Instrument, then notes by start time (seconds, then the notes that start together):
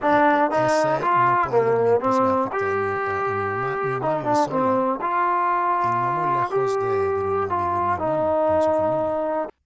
trombone
0.01 D4
0.50 D#4
1.01 F4
1.50 A#3
2.00 C4
2.52 G4
4.01 D#4
4.24 D4
4.49 C4
5.01 F4
6.50 G4
7.49 F4
7.98 D#4